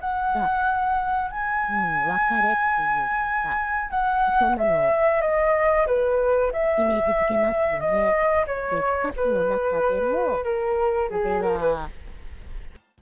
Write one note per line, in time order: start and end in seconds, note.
0.00 1.30 F#5
1.30 3.90 G#5
3.90 4.55 F#5
4.57 5.21 E5
5.21 5.86 D#5
5.86 6.52 B4
6.52 7.80 E5
7.80 8.45 D#5
8.46 9.12 C#5
9.16 10.43 B4
10.43 11.09 A#4
11.09 11.41 G#4
11.41 11.57 A#4
11.60 11.76 B4